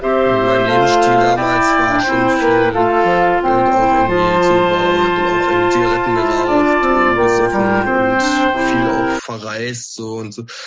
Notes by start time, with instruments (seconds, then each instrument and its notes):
0.00 bassoon C4, clarinet G4, oboe C5, flute E5
0.66 bassoon A3, clarinet F4, flute F5
1.36 bassoon E4, clarinet E4, oboe D5, flute G5
1.87 clarinet D4
2.02 bassoon C4, clarinet E4, oboe C5
2.38 bassoon A#3, oboe B4
2.72 bassoon A3, clarinet F4, oboe A4, flute F5
3.03 bassoon F3
3.42 bassoon C4, oboe C5, flute G5
3.76 clarinet E4
4.07 bassoon F3, clarinet F4, flute A5
5.45 bassoon F4
6.13 bassoon E4
6.46 bassoon D4, oboe D5
6.81 bassoon C4
7.15 bassoon A#3, flute G5
7.51 bassoon G3, oboe A#4
7.85 bassoon C4, oboe C5
8.18 clarinet D4
8.51 bassoon C3, clarinet E4
8.86 oboe A#4